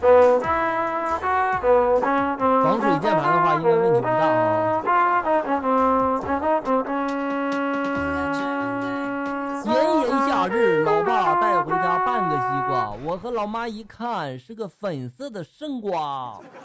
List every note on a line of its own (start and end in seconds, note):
0.01 0.41 B3
0.41 1.21 E4
1.22 1.61 F#4
1.61 2.02 B3
2.03 2.38 C#4
2.38 2.78 C4
2.81 3.01 C#4
3.03 3.23 D#4
3.23 3.62 F4
3.62 4.02 A#3
4.03 4.84 D#4
4.86 5.24 F4
5.24 5.44 D#4
5.44 5.61 C#4
5.61 6.22 C4
6.26 6.41 C#4
6.41 6.61 D#4
6.64 6.84 C4
6.85 9.66 C#4
9.66 10.06 D#4
10.08 10.49 C#4
10.49 10.85 A#4
10.85 11.05 G#4
11.05 11.25 F#4
11.25 11.65 F4
11.70 12.90 F#4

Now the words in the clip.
防水键盘的话，应该问题不大啊。炎炎夏日，老爸带回家半个西瓜，我和老妈一看是个粉色的生瓜，